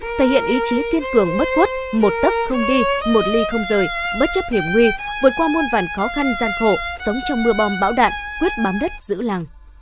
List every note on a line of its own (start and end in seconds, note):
0.01 0.99 A#4
0.99 1.99 C5
2.00 2.50 A#4
2.52 3.01 C#5
3.01 3.50 D#5
3.50 4.50 F5
4.52 4.98 G5
4.98 5.98 G#5
5.98 6.98 F5
6.99 7.99 F#5
8.01 9.00 G#5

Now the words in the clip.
thể hiện ý chí kiên cường bất khuất, một tấc không đi, một ly không rời, bất chấp hiểm nguy, vượt qua muôn vàn khó khăn gian khổ, sống trong mưa bom bão đạn, quyết bám đất giữ làng.